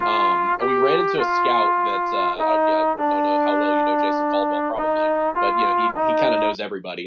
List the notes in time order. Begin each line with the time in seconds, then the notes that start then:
0.00 F4
0.60 G4
1.18 F4
2.39 D#4
2.97 D4
4.77 D#4
5.35 F4
5.95 D#4